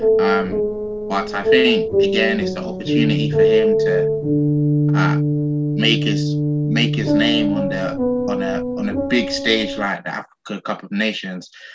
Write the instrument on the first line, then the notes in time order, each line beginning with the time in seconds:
tuba
0.00 A3
0.50 G#3
1.43 A3
1.91 G3
2.39 F#3
2.85 D3
3.32 A3
4.22 D3
7.06 D4
7.53 C#4
7.97 B3
8.94 C#4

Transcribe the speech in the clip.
Um, but I think again, it's an opportunity for him to uh, make his make his name on the on a on a big stage like the Africa Cup of Nations